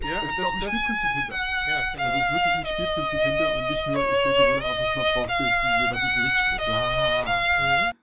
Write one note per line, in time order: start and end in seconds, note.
0.02 0.66 A#5
0.66 1.30 G#5
1.30 1.96 F#5
1.98 2.64 F5
2.64 3.95 D#5
3.95 4.60 C#5
4.60 5.26 D#5
5.28 5.93 F5
5.93 6.58 F#5
6.58 7.24 D#5
7.26 7.92 F5